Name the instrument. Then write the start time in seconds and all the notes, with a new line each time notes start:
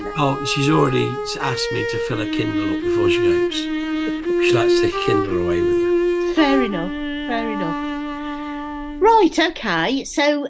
viola
0.00 G#4
1.41 A#4
2.11 D#4
2.81 F4
3.50 D#4
4.24 F4
4.92 G4
5.29 F4
6.36 G4
6.70 D4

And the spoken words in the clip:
then. Oh, she's already asked me to fill her Kindle up before she goes. She likes to take Kindle away with her. Fair enough. Fair enough. Right, okay. So